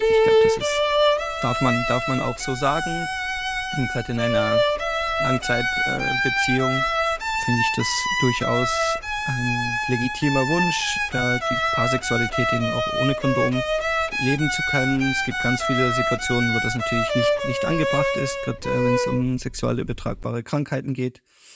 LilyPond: \new Staff \with { instrumentName = "violin" } { \time 4/4 \tempo 4 = 100 a'4 d''4 e''2 | fis''2. d''4 | e''4 fis''4 g''4 e''4 | a''4 b''4 e''4 gis''4~ |
gis''4 a''4 gis''8 fis''8 e''4 | fis''8 e''8 dis''4 cis''8 dis''8 e''8 gis''8 | fis''4 g''8 fis''8 e''4 fis''4 | e''8 d''8 cis''2 b'4 | }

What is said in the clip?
Ich glaube, das ist, darf man, darf man auch so sagen. Und gerade in einer Langzeitbeziehung äh, finde ich das durchaus ein legitimer Wunsch, da die Paarsexualität eben auch ohne Kondom leben zu können. Es gibt ganz viele Situationen, wo das natürlich nicht, nicht angebracht ist, gerade äh, wenn es um sexuell übertragbare Krankheiten geht.